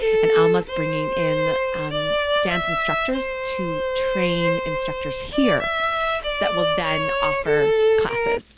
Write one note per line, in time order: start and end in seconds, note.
0.00 0.62 A4
0.67 1.90 C5
1.90 2.49 D5
2.49 3.11 E5
3.12 5.29 C5
5.31 5.59 D5
5.59 6.21 E5
6.23 6.82 D5
6.82 7.44 C#5
7.45 8.07 A4
8.08 8.38 A#4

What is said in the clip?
and Alma's bringing in um, dance instructors to train instructors here that will then offer classes.